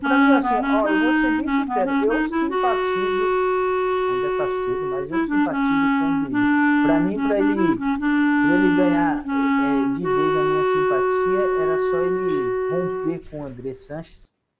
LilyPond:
\new Staff \with { instrumentName = "clarinet" } { \time 4/4 \tempo 4 = 145 cis'4 b8 cis'8 dis'4. cis'8 | b8 cis'8 dis'8 e'8 fis'2~ | fis'1~ | fis'16 e'8 d'8 cis'2 d'8.~ |
d'4~ d'16 cis'8 d'8 e'8 cis'8 d'8.~ | d'2~ d'16 cis'4.~ cis'16~ | cis'16 fis'2.~ fis'8.~ | fis'1 | }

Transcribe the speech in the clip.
Para mim, assim, ó, eu vou ser bem sincero, eu simpatizo, ainda tá cedo, mas eu simpatizo com o Duílio. Para mim, para ele, para ele ganhar é, de vez a minha simpatia, era só ele romper com o André Sanches,